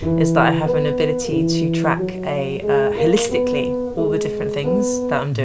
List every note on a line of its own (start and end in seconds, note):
0.01 0.64 E3
0.64 1.30 B3
1.31 1.96 E3
1.96 2.61 F#3
2.61 2.94 G#3
2.97 3.30 A#3
3.30 3.96 B3
3.97 4.63 G#3
4.64 5.26 B3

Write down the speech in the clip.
is that I have an ability to track a uh, holistically all the different things that I'm mm-hmm.